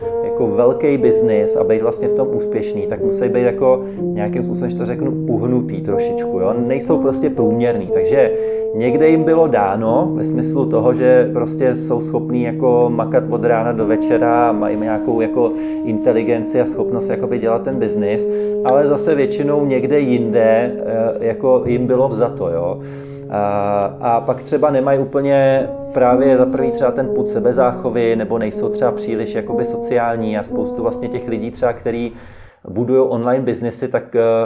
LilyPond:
\new Staff \with { instrumentName = "tuba" } { \time 4/4 \tempo 4 = 61 ais4 a4 gis4 g4 | f4 dis4 ais4 c'8 ais8 | a4 ais4 dis2~ | dis2 dis'2~ |
dis'4 g4 gis2~ | gis2 cis2~ | cis2 cis'8 c'8 ais8 gis8 | fis4 gis4 ais4 b4 | }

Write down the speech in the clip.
jako velký biznis a být vlastně v tom úspěšný, tak musí být jako nějakým způsobem, že to řeknu, uhnutý trošičku. Jo? Nejsou prostě průměrný. Takže někde jim bylo dáno ve smyslu toho, že prostě jsou schopní jako makat od rána do večera, mají nějakou jako inteligenci a schopnost jakoby dělat ten biznis, ale zase většinou někde jinde eh, jako jim bylo vzato. Jo? A pak třeba nemají úplně právě za prvý třeba ten put sebezáchovy, nebo nejsou třeba příliš jakoby sociální a spoustu vlastně těch lidí třeba, který budují online biznesy, tak eh,